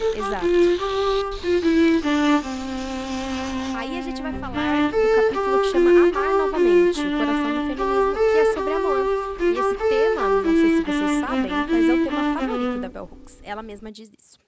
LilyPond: \new Staff \with { instrumentName = "viola" } { \time 4/4 \tempo 4 = 149 a'8 g'8 f'4 g'4. f'8 | e'4 d'4 c'2~ | c'2.~ c'16 d'8.~ | d'16 a'4 g'4 f'4 g'8.~ |
g'16 f'4 d'2 g'8.~ | g'16 a'4 g'2 f'8 g'16~ | g'16 a'4 g'8. e'4 d'4 | c'8 d'8 e'4 d'8. c'16 b4 | }